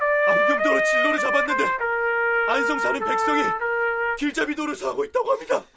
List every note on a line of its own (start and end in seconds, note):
0.00 0.58 D5
0.58 1.17 D#5
1.17 1.47 D5
1.49 1.79 C5
1.80 3.00 A#4
3.00 3.60 A4
3.60 4.20 A#4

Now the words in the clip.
암경도로 진로를 잡았는데 안성 사는 백성이 길잡이 노릇을 하고 있다고 합니다.